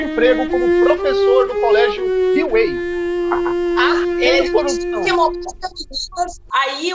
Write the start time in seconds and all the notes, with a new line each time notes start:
0.00 D#4
0.49 F4
0.97 G4
1.50 G#4
1.97 F#4
2.50 F4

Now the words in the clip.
emprego como professor no colégio Hiwei. Ah, ele por um... aí